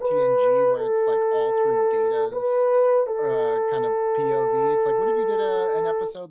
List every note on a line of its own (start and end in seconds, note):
0.00 0.77 B4
0.77 2.31 A4
2.31 3.06 B4
3.06 6.14 A4